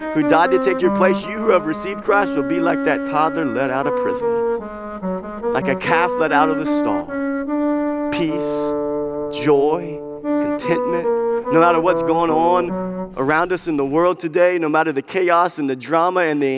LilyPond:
\new Staff \with { instrumentName = "bassoon" } { \time 4/4 \tempo 4 = 147 dis'8 d'8 c'4 g4 gis4~ | gis4 cis'2.~ | cis'4~ cis'16 b4 ais4 gis8.~ | gis16 fis8 gis8 ais8 fis8 b4 cis'8.~ |
cis'16 d'4 cis'4 d'4.~ d'16~ | d'16 d2.~ d8.~ | d4 d'4 b4 ais4 | b4 e4 b,4 fis4 | }